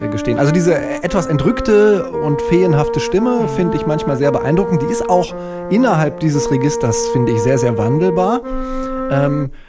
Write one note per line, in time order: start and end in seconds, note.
0.00 1.02 D4
1.06 2.11 C4
2.11 3.15 A#3
3.15 4.20 A3
4.21 5.26 A#3
5.28 6.32 F3
6.32 8.41 A#3
8.41 9.46 C4